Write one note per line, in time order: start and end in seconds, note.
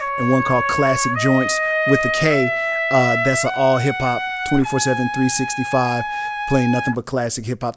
0.00 1.14 C#5
1.14 2.30 D#5
2.30 3.45 E5
3.45 4.60 F#5
4.63 6.94 G#5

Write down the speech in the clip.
and one called Classic Joints with the K. Uh, that's an all hip hop, 24 7, 365, playing nothing but classic hip hop.